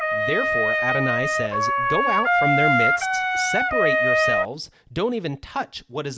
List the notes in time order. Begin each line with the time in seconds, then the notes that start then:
0.00 D#5
1.51 C#5
2.25 F5
3.00 F#5
3.70 D#5